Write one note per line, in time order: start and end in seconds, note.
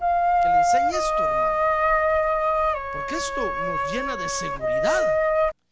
0.00 0.91 F5
0.91 2.74 D#5
2.74 4.58 C#5
4.59 5.51 D#5